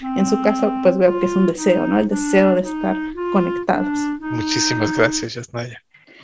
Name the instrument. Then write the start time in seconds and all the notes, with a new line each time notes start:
clarinet
0.00 C4
1.03 F4
1.55 D#4
2.07 D4
2.60 D#4
3.13 F4
3.66 D4
4.18 D#4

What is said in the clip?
En su caso, pues veo que es un deseo, ¿no? El deseo de estar conectados. Muchísimas gracias, Yasnaya.